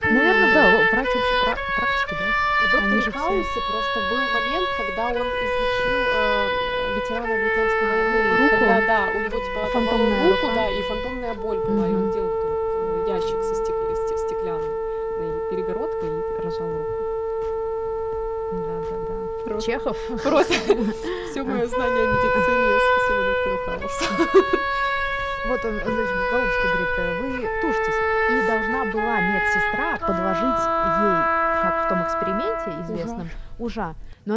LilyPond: \new Staff \with { instrumentName = "oboe" } { \time 4/4 \tempo 4 = 58 a'4 b'8 cis''8 d''4 cis''4~ | cis''4 b'2 a'4~ | a'4 b'2 a'4~ | a'1~ |
a'1~ | a'4 b'2 cis''4~ | cis''4 b'4. a'4. | gis'4 e'2. | }